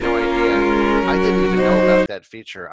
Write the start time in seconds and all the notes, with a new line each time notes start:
0.00 A#3 C#4 F4 A#4
0.53 G#3
1.02 F#3 F#4
1.56 D#4 C5